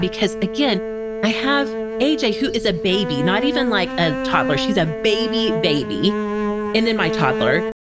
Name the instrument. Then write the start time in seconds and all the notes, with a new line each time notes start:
cello
0.00 A3
2.90 B3
3.86 C4
4.85 A3
5.81 G#3
6.76 A3